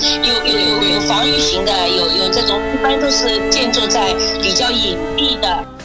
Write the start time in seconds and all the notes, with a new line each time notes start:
0.00 D4 A4 F#5
0.53 D3
1.51 A3 C#4 E5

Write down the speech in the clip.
有有有有防御型的，有有这种，一般都是建筑在比较隐蔽的